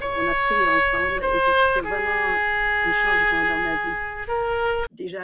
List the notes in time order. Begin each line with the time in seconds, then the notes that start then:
0.00 C#5
1.21 C5
1.83 G#4
4.27 A#4